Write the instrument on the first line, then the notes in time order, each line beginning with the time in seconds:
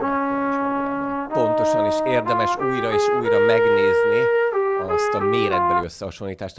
trombone
0.00 C#4
1.29 D#4
2.25 F4
2.59 G4
2.91 G#4
3.23 A#4
4.52 G4
4.89 G#4
5.20 G4
5.50 F4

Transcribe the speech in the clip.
mekkora is valójában. Pontosan, és érdemes újra és újra megnézni azt a méretbeli összehasonlítást,